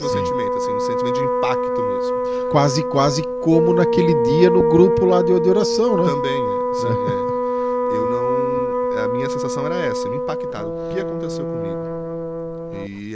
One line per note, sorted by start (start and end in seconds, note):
0.00 3.49 B3
3.49 5.82 A#3
5.82 10.52 B3
10.56 12.87 E3